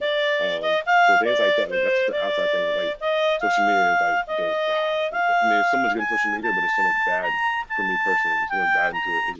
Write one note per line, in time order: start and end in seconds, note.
0.01 0.62 D5
0.62 0.83 D#5
0.86 1.25 F5
1.25 1.67 D5
1.69 2.11 C5
2.11 2.97 D5
3.00 3.40 D#5
3.40 4.25 F5
4.27 5.11 D#5
5.11 5.97 F5
5.97 6.39 G#5
6.42 7.21 A5
7.21 7.64 A#5
7.69 8.49 A5
8.49 8.91 G5
8.91 9.34 A#5